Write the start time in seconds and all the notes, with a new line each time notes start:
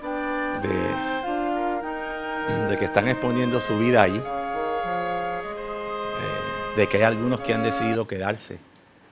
0.00 B3 D4 D5 G5
0.60 C4 D#4 C5 G#5
0.92 G5
1.23 D4 F4 F5
1.55 A#4
1.81 D#4 G5
2.41 D#3
3.00 G#3 C5 D#5
3.62 G#4
4.22 C#3 C#5 F5
4.52 D#3
4.83 F3
5.41 G#3 D#5
5.55 C5
7.38 C#4 C#5 F5